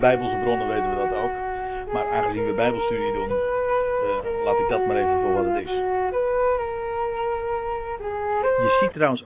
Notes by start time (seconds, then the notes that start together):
0.00 F#4
1.86 G#4
2.36 A#4
3.28 B4
4.24 A#4
4.69 F#4
5.36 F4
5.64 F#4
6.12 B4
6.58 A#4
7.99 G#4
8.42 C5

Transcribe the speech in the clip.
bijbelse bronnen weten we dat ook. Maar aangezien we bijbelstudie doen, uh, laat ik dat maar even voor wat het is. Je ziet trouwens